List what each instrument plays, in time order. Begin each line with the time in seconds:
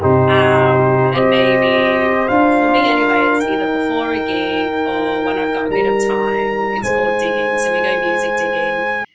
0.00 tuba C3, trombone D#4, horn G4, trumpet C5
1.13 tuba C4, trombone G4, horn C5, trumpet D#5
2.28 tuba D4, trombone F4, trumpet F5
2.85 horn A#4
3.40 trombone D#4, tuba D#4, trumpet G5
5.69 tuba G3, trumpet A#5
6.83 tuba G#3, horn C5, trumpet G#5